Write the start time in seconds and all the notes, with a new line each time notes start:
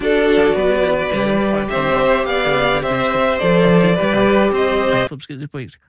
0.00 D4 F#4 A4 D5
0.53 B3 B4
1.11 G3 G4
1.69 C4 C5 E5
2.25 B3 D5 F5
2.82 C4 C5 E5
3.38 F3 A4 D5
3.94 G3 G4 B4
4.51 C4 C5 D#5